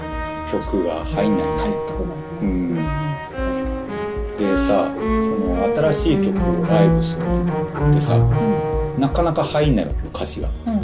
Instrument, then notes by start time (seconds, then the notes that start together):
double bass
0.00 D#4
1.11 D#3
2.76 D#4
3.31 C4
3.87 G#3
4.41 C#4
5.00 A3
5.54 A#3
5.83 G#3
6.09 G3
6.38 F3
6.66 E3
7.23 F3
7.48 D#3
7.78 D3
8.06 A#2
8.31 D#3